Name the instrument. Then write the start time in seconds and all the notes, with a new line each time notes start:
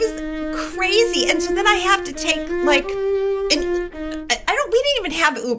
viola
0.00 D#4
0.72 F4
2.14 D#4
2.48 F4
2.82 G4
3.54 F4
3.92 D#4